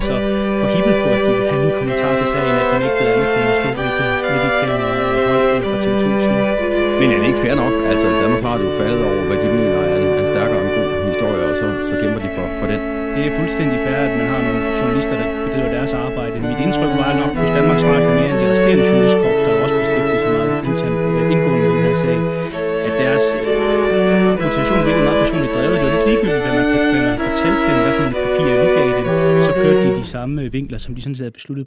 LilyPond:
<<
  \new Staff \with { instrumentName = "violin" } { \time 4/4 \tempo 4 = 64 d''2 e''4 f''4 | g''8 f''8 e''4 d''2 | cis''4 d''2.~ | d''4 e''2.~ |
e''4. fis''4 e''8 d''8 cis''8 | d''8 e''4. b'2 | cis''4 d''4 e''8 d''8 cis''4 | fis''4 e''4 d''4 cis''4 | }
  \new Staff \with { instrumentName = "violin" } { \time 4/4 b'2 c''2 | d''4. c''8 b'2 | a'1~ | a'1~ |
a'2~ a'8 gis'4 a'8~ | a'2 gis'2 | a'2 b'4 a'4~ | a'4 ais'4 b'4. ais'8 | }
  \new Staff \with { instrumentName = "viola" } { \time 4/4 g'2. a'4 | g'2. f'4 | e'4 fis'2.~ | fis'4 cis'2.~ |
cis'4. d'8 cis'8 b4 fis'8~ | fis'8 e'2.~ e'8~ | e'4 fis'4 e'2 | d'4 e'4 fis'4 g'8 fis'8 | }
  \new Staff \with { instrumentName = "cello" } { \time 4/4 g2 c'8 b8 a4 | b4 c'4 g4 gis4 | a4 d2. | d'4 a2.~ |
a4. d4 e4 fis8~ | fis8 cis4 d8 e2 | a4 gis8 fis8 gis4 a4 | d'4 cis'4 b4 e8 fis8 | }
>>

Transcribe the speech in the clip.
så forhippet på, at de ville have min kommentar til sagen, at de nægtede at anerkende, at jeg stod midt, øh, midt i et kamerahold fra TV2's side. Men er det ikke fair nok? Altså, Danmarks Radio faldet over, hvad de mener er en, en stærkere og en god historie, og så, så kæmper de for, for den? Det er fuldstændig fair, at man har nogle journalister, der bedriver deres arbejde. Mit indtryk var nok hos Danmarks Radio mere end de resterende journalistkorps, der jo også beskæftigede sig meget internt, øh, indgående med den her sag, at deres øh, motivation virkede meget personligt drevet. Det var lidt ligegyldigt, hvad man, hvad man fortalte dem, hvad for nogle papirer vi gav dem, så kørte de de samme øh, vinkler, som de sådan set havde besluttet